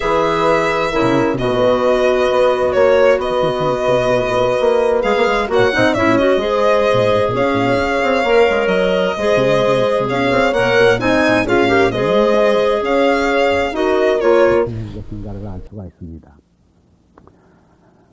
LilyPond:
<<
  \new Staff \with { instrumentName = "violin" } { \time 4/4 \tempo 4 = 131 e''2. dis''4~ | dis''2 cis''4 dis''4~ | dis''2. f''4 | fis''4 e''8 dis''2~ dis''8 |
f''2. dis''4~ | dis''2 f''4 fis''4 | gis''4 f''4 dis''2 | f''2 dis''4 cis''4 | }
  \new Staff \with { instrumentName = "horn" } { \time 4/4 b'2 ais'4 b'4~ | b'2 cis''4 b'4~ | b'1 | cis''8 dis''8 cis''4 c''2 |
cis''1 | c''2 cis''2 | dis''4 gis'8 ais'8 c''2 | cis''2 ais'2 | }
  \new Staff \with { instrumentName = "clarinet" } { \time 4/4 gis'2 e'4 fis'4~ | fis'1~ | fis'2. gis'4 | fis'8 dis'8 e'8 fis'8 gis'2~ |
gis'2 ais'2 | gis'2. ais'4 | dis'4 f'8 g'8 gis'2~ | gis'2 fis'4 f'4 | }
  \new Staff \with { instrumentName = "bassoon" } { \time 4/4 e2 cis4 b,4~ | b,4 b4 ais4 b4~ | b2 ais4 gis16 ais16 gis8 | ais8 c'8 cis'4 gis2 |
cis'4. c'8 ais8 gis8 fis4 | gis2 cis'8 c'8 ais4 | c'4 cis'4 gis2 | cis'2 dis'4 ais4 | }
>>